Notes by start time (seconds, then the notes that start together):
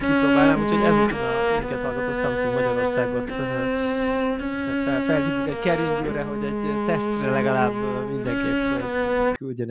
0.00 C#4
0.55 G#3
1.11 A#3
1.62 B3
3.29 C4
4.39 C#4
5.49 A#3
6.07 G#3
8.26 C#4
8.80 B3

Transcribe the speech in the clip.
kipróbálnám, úgyhogy ezúton a minket hallgató Samsung Magyarországot fel, felhívjuk egy keringőre, hogy egy tesztre legalább mindenképp küldjen